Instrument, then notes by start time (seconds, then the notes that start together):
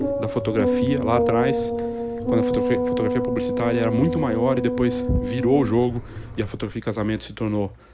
tuba
0.00 C#4
0.57 B3
1.11 A#3
2.25 B3